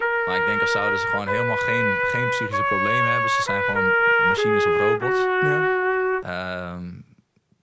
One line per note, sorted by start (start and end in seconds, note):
0.00 1.23 A#4
1.26 2.51 B4
2.51 3.45 C#5
3.46 3.74 B4
3.74 4.37 A#4
4.38 5.00 G#4
5.00 6.23 F#4